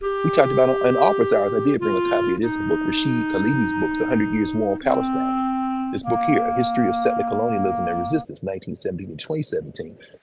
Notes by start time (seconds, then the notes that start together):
0.01 G4
1.79 F4
2.40 D#4
4.81 C4
6.01 A#3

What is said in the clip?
We talked about in office hours. I did bring a copy of this book, Rashid Khalidi's book, The Hundred Years War on Palestine. This book here, A History of Settler Colonialism and Resistance, 1917 to 2017.